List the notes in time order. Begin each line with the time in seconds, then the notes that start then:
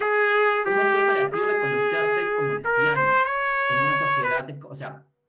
0.00 G#4
0.65 G4
1.32 G#4
2.64 A#4
2.95 C5
3.25 C#5
4.23 B4